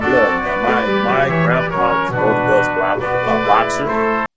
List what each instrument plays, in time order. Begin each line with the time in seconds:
0.00 double bass D4, trombone F#4, oboe A4, trumpet D5
0.22 double bass C4
0.44 double bass B3, oboe B4
0.65 double bass A3
0.84 double bass G3, trombone G4
1.06 double bass F#3
1.28 double bass E3, oboe C#5, trumpet E5
1.48 oboe B4, trumpet D5
1.69 double bass F#3, trombone C#4, oboe A#4, trumpet C#5
2.09 double bass B2, trombone D4, oboe F#4
2.17 trumpet B4
2.99 double bass B3, trombone F#4, oboe B4, trumpet D5
3.25 double bass A3
3.43 double bass G#3, trombone E4
3.87 double bass A3, oboe A4, trumpet C5